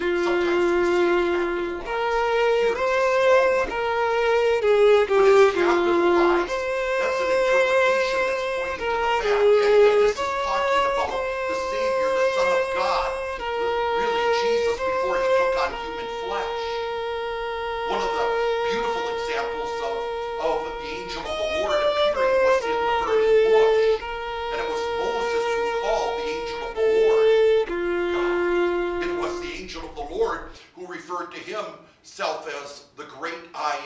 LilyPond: \new Staff \with { instrumentName = "violin" } { \time 4/4 \tempo 4 = 65 f'2 ais'4 c''4 | ais'4 gis'8 g'8 f'4 c''4~ | c''4. ais'8 gis'4 cis''4 | c''2~ c''8 ais'4. |
c''4 ais'2.~ | ais'2. dis''8 d''8 | c''8 ais'8 a'4 ais'2~ | ais'4 a'4 f'2 | }